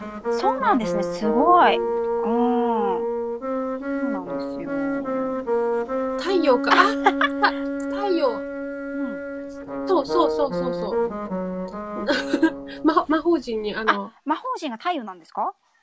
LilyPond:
\new Staff \with { instrumentName = "bassoon" } { \time 4/4 \tempo 4 = 149 gis8 ais8 c'8 gis8 f4 dis4 | ais1~ | ais8 c'4 cis'4 cis4 cis'8~ | cis'8 c'4 ais4 c'4 cis'8~ |
cis'1~ | cis'1 | cis4 dis4 f4 ais8 gis8 | fis4 gis4 cis2 | }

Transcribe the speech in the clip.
そうなんですね。すごい。うん。そうなんですよ。太陽か。あた太陽。うん。そうそうそうそうそう。魔 魔法陣にあの、魔法陣が太陽なんですか？